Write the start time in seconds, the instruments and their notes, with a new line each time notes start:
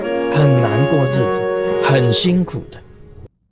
0.00 double bass A#3, horn C#4 F4, clarinet C#5
0.58 double bass G#3
1.10 double bass F#3, horn F#4 A#4
1.69 double bass G#3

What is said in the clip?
很难过日子，很辛苦的。